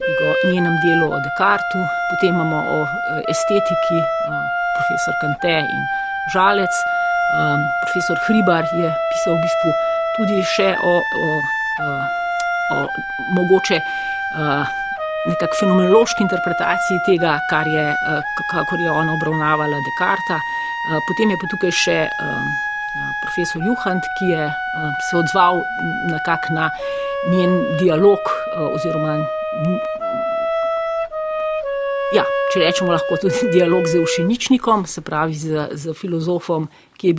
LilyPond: \new Staff \with { instrumentName = "clarinet" } { \time 4/4 \tempo 4 = 56 c''8 g''8 f''2 e''4 | f''4 g''4 f''2 | e''2 a''4 f''4 | g''2 dis''4 f''4 |
fis''4 gis''4 ais''2 | gis''2 fis''2~ | fis''4 cis''4 dis''2 | e''4 dis''8 cis''4. b'4 | }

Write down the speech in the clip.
njenem delu o Descartu, potem imamo o eh, estetiki, eh, profesor Kante in Žalec. Eh, profesor Hribar je pisal v bistvu tudi še o, o, o mogoče nekak fenomenološki interpretaciji tega, kar je, kako je ona obravnavala Dekarta. Potem je pa tukaj še profesor Juhant, ki je se odzval nekak na njen dialog oziroma ja, če rečemo, lahko tudi dialog z Ušiničnikom, se pravi z, z filozofom, ki je